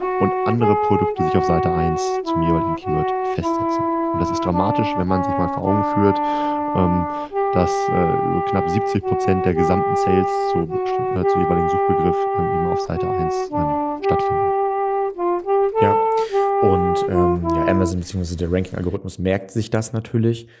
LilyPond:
\new Staff \with { instrumentName = "saxophone" } { \time 4/4 \tempo 4 = 107 fis'4 gis'4 fis'2 | e'4 fis'4 e'2 | d'4 cis'4 d'2~ | d'4 g'2. |
fis'4 g'2 fis'4 | g'2. fis'4 | d'4 g'2 f'8 g'8 | a'4 g'4. f'8 e'4 | }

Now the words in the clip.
und andere Produkte sich auf Seite 1 zum jeweiligen Keyword festsetzen. Und das ist dramatisch, wenn man sich mal vor Augen führt, ähm, dass äh, knapp 70 Prozent der gesamten Sales zu, äh, zu jeweiligen Suchbegriff ähm, eben auf Seite 1 ähm, stattfinden. Ja, und ähm, ja, Amazon bzw. der Ranking-Algorithmus merkt sich das natürlich.